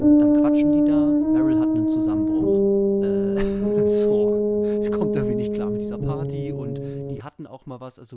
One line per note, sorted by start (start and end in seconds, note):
0.00 1.20 D4
1.20 2.40 D#4
2.41 3.60 G3
3.60 5.99 G#3
5.99 7.19 C#3